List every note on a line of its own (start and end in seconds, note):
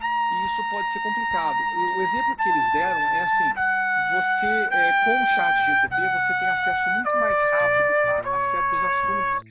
0.00 2.35 A#5
2.37 3.55 A5
3.56 4.71 F#5
4.71 5.88 G5
5.90 7.04 F#5
7.04 8.22 D5
8.24 9.42 C#5